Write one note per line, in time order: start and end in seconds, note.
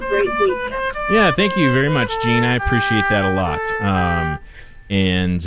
0.00 0.23 C5
0.25 0.48 D5
0.48 0.70 B4
0.70 0.93 C5
0.94 1.37 D5
1.37 1.83 C5
1.86 2.08 B4
2.08 2.54 A4
2.58 3.44 G4
3.44 3.90 A4
3.93 4.39 G4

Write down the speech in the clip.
great weekend. Yeah, thank you very much, Gene. I appreciate that a lot. Um, and